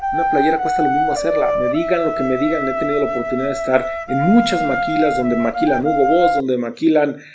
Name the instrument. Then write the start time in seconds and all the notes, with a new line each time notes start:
flute
0.00 G5
0.57 F#5
1.15 D5
1.73 E5
4.07 F5
5.23 E5
5.53 F5
5.66 G5
5.83 F5